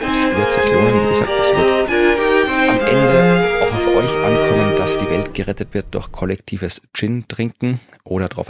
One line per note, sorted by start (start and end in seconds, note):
0.00 0.32 C4
0.00 0.32 D#4
0.00 1.25 C5
0.00 0.93 G#5
0.32 0.62 A#3
0.32 1.24 G#4
0.62 1.24 G#3
0.94 1.87 A#5
1.24 1.55 A#3
1.24 1.86 G4
1.24 1.55 D5
1.55 1.86 C4
1.55 1.86 D#5
1.87 2.18 D4
1.87 2.16 F4
1.87 2.46 A#4
1.87 2.17 G#5
2.16 2.47 D#4
2.16 2.47 G4
2.16 2.79 G5
2.46 2.77 C4
2.46 2.80 D#4
2.46 3.39 C5
2.79 3.10 G#3
2.79 3.73 G#4
2.79 3.72 F5
3.11 3.42 F3
3.41 4.03 A#3
3.41 5.27 A#4
3.73 4.05 F4
3.73 5.27 D#5
4.03 5.27 D#3
4.03 5.29 G4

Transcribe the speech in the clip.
Es wird sich lohnen. Wie gesagt, es wird am Ende auch auf euch ankommen, dass die Welt gerettet wird durch kollektives Gin trinken oder darauf